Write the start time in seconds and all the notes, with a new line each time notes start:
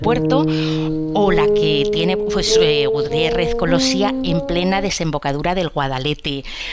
0.00 D#3
1.21 G#3
2.47 A3
3.09 A#3
3.66 C4
4.27 C#4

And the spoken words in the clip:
puerto, o la que tiene pues eh, Gutiérrez Colosía en plena desembocadura del Guadalete.